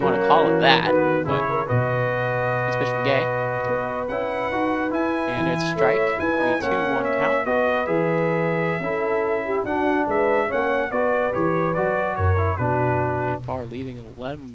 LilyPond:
<<
  \new Staff \with { instrumentName = "trumpet" } { \time 4/4 \tempo 4 = 143 fis'2 b'4 cis''4 | dis''1~ | dis''4.~ dis''16 fis''2 gis''16~ | gis''4.~ gis''16 e''4 gis''4 fis''16~ |
fis''8. e''4 dis''4 e''4~ e''16~ | e''2. fis''4 | e''4 fis''4 d''4 cis''4 | d''4 cis''4 b'2 | }
  \new Staff \with { instrumentName = "horn" } { \time 4/4 cis'2 fis'4 gis'8 ais'8 | b'1~ | b'1~ | b'4.~ b'16 cis''4 b'4 cis''16~ |
cis''4.~ cis''16 b'2~ b'16~ | b'4 a'4. g'8 fis'4 | b'4 cis''4 b'2~ | b'4 ais'4 fis'2 | }
  \new Staff \with { instrumentName = "trombone" } { \time 4/4 ais2 b4 e'4 | fis'1~ | fis'4.~ fis'16 e'4 fis'4 e'16~ | e'2.~ e'16 dis'8 cis'16~ |
cis'4.~ cis'16 fis'4 gis'4~ gis'16~ | gis'4 e'2 d'4~ | d'4 cis'4 fis'4 g'4 | fis'4. e'8 d'2 | }
  \new Staff \with { instrumentName = "tuba" } { \time 4/4 fis4 e4 dis4 cis4 | b,1~ | b,8. b4 cis'4 dis'4 e'16~ | e'8. e4 a4 e'4 ais16~ |
ais4.~ ais16 b4 e4~ e16~ | e4 cis'2 d'4 | gis4 ais4 b4 e4 | fis4 fis,4 b,2 | }
>>